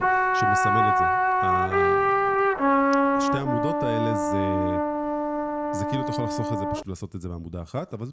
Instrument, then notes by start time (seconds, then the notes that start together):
trombone
0.00 F#4
1.71 G4
2.57 C#4
3.41 D4